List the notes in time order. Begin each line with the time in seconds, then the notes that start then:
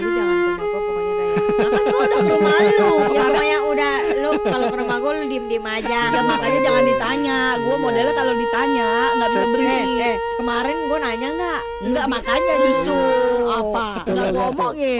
0.00 F4
0.58 G#4
5.83 A#4
6.43 C5
7.01 A#4
12.24 C5
12.85 A#4